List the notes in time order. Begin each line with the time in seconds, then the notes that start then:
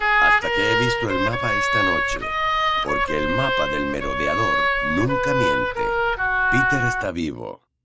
0.00 G#4
0.41 A#4
1.08 C5
1.31 C#5
2.21 D#5
2.87 C#5
3.07 C5
4.00 C#5
5.08 B4
5.75 A#4
6.17 F#4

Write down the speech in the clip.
hasta que he visto el mapa esta noche, porque el mapa del merodeador nunca miente. Peter está vivo.